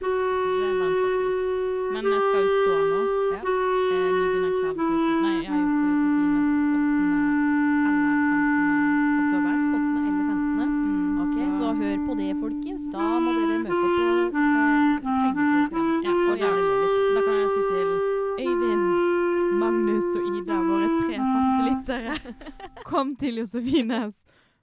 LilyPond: \new Staff \with { instrumentName = "clarinet" } { \time 4/4 \tempo 4 = 88 fis'2. g'4~ | g'4 fis'2 e'4 | d'1~ | d'1~ |
d'2. e'4 | f'4 d'4 c'8 d'8 e'8 f'8 | g'2. f'4~ | f'2 e'4 c'4 | }